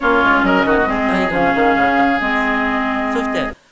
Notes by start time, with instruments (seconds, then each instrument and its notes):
0.00 bassoon A#3, clarinet C#4, oboe F4, flute C#5
0.23 bassoon G#3
0.42 bassoon F#3, oboe A#4, flute D#5
0.64 bassoon D#3, oboe F#4
0.85 bassoon G#3, clarinet C4, oboe G#4
1.10 bassoon F#3
1.31 bassoon F3, clarinet C#4, flute F5
1.55 bassoon D#3
1.76 bassoon C#3
2.19 bassoon G#3, clarinet C4, flute D#5